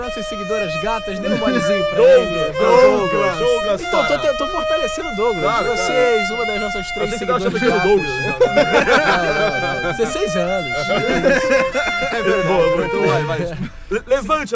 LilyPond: \new Staff \with { instrumentName = "violin" } { \time 4/4 \tempo 4 = 143 dis''2. d''4~ | d''4 dis''4 c''4 cis''4 | dis''4 f''4 dis''2 | f''1~ |
f''2 g''4 gis''4 | f''4 g''2. | dis''4 f''2 c''4 | f''4 cis''4 c''8 ais'4. | }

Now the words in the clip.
nossas seguidoras gatas, dê um molezinho pra Douglas, ele. pro Douglas, Douglas Então, tô, Fará. tô fortalecendo o Douglas. Claro, Vocês, uma das nossas três que seguidoras gatas. de Douglas. já. Não, não, não. 16 anos. É verdade. Boa, boa, então vai, vai. Le- Levante